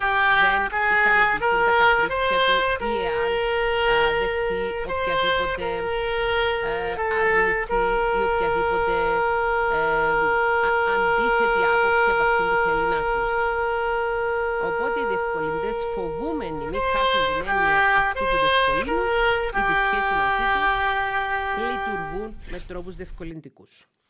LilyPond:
\new Staff \with { instrumentName = "oboe" } { \time 4/4 \tempo 4 = 86 g'4 gis'4 ais'4 c''4 | ais'2. c''4 | ais'2 a'4 ais'4~ | ais'1~ |
ais'1~ | ais'1 | c''4 g'4 c''4 ais'4 | g'1 | }